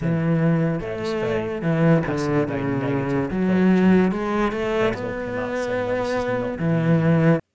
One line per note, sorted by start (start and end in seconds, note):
0.00 0.80 E3
0.80 1.61 A3
1.61 2.02 E3
2.06 2.47 D3
2.47 3.30 C#3
3.30 4.11 F#3
4.11 4.52 G#3
4.52 4.93 A3
4.94 6.58 B3
6.59 7.40 E3